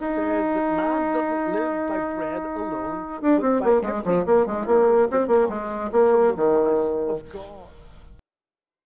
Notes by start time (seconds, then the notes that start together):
0.00 D#4
3.22 D4
3.41 C4
3.63 A#3
3.81 G#3
4.04 F3
4.25 A#3
4.46 G#3
4.66 A#3
5.10 C4
5.27 A#3
5.48 G#3
5.91 A#3
6.36 D#3